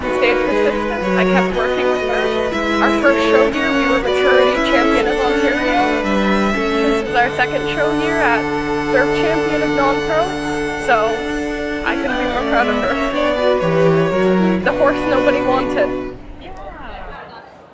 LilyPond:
<<
  \new Staff \with { instrumentName = "violin" } { \time 4/4 \tempo 4 = 119 b'2 cis''4 dis''4~ | dis''4 e''4 cis''4 fis''4 | d''4 e''4 fis''2 | e''2 fis''2~ |
fis''1~ | fis''1~ | fis''4 e''4 d''4 cis''4~ | cis''4 b'2. | }
  \new Staff \with { instrumentName = "violin" } { \time 4/4 fis'4 gis'8 b'4 ais'8 b'4~ | b'2 a'4 cis''4 | b'4. a'4. b'4~ | b'4 a'2.~ |
a'1~ | a'1 | d''4. cis''4 b'4. | ais'4 fis'2. | }
  \new Staff \with { instrumentName = "viola" } { \time 4/4 dis'2 fis'2~ | fis'4 e'2 cis'4 | fis'4 e'4 d'2~ | d'4 cis'4 d'2~ |
d'1~ | d'2.~ d'8 e'8 | d'8 cis'8 b8 cis'8 d'8 fis'8 g'4 | fis'8 e'8 d'2. | }
  \new Staff \with { instrumentName = "cello" } { \time 4/4 b8 ais8 gis4 fis4 b4 | a4 gis4 a4 ais4 | b4 cis'4 d'8 cis'8 b8 a8 | g4 a4 d2~ |
d1~ | d2 d'4. cis'8 | b8 a8 gis8 ais8 b4 e4 | fis4 b,2. | }
>>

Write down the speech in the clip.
We stayed persistent. I kept working with her. Our first show year, we were maturity champion of Ontario. This is our second show year at surf champion of non-pro. So I couldn't be more proud of her the horse nobody wanted. Yeah.